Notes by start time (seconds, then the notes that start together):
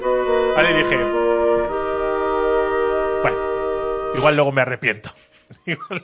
0.00 B3 F#4 B4 D#5
0.25 A#3
0.55 G#3 F4
1.11 A#3 A#4 D5
1.67 D#3 G4 D#5